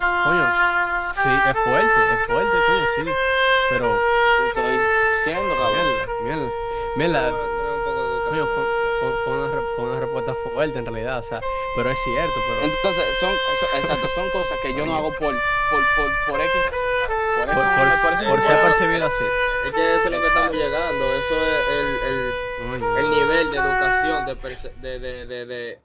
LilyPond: \new Staff \with { instrumentName = "oboe" } { \time 4/4 \tempo 4 = 79 f'4. g'8 a'4 ais'4 | c''4 ais'4 a'4 c''4 | ais'1~ | ais'2. c''4~ |
c''1 | d''4. c''8 b'8 a'8 g'4 | a'4 b'4 a'8 d''8 b'4~ | b'2 ais'4 fis'4 | }